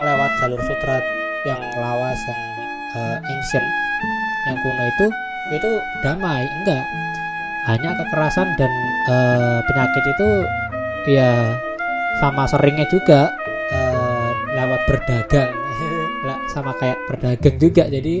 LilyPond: \new Staff \with { instrumentName = "trumpet" } { \time 4/4 \tempo 4 = 112 e''4 dis''2 gis''4~ | gis''2 fis''8 gis''4 a''8~ | a''8 gis''4 fis''2 gis''8~ | gis''2~ gis''8 fis''8 gis''4 |
a''4 gis''8 fis''8 f''4 fis''8 f''8 | dis''2 f''4 fis''4~ | fis''4 dis''4 cis''4 dis''4 | e''8 dis''8 cis''2 b'4 | }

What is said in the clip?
lewat jalur sutra yang lawas yang uh, ancient yang kuno itu itu damai enggak hanya kekerasan dan uh, penyakit itu ya sama seringnya juga uh, lewat berdagang. Sama kayak berdagang juga. Jadi